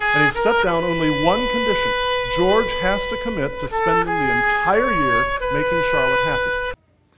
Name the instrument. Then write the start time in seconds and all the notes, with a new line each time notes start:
oboe
0.00 G#4
0.34 A#4
0.66 B4
3.71 A4
4.06 G#4
4.73 C#5
5.40 B4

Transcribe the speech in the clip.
and he's set down only one condition George has to commit to spending the entire year making Charlotte happy.